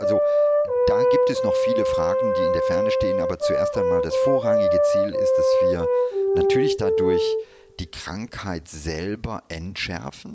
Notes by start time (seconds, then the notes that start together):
0.00 D5
0.68 B4
1.34 C5
3.40 D5
3.73 B4
4.09 C5
4.42 D5
5.11 C5
5.77 B4
6.11 G4
6.79 A4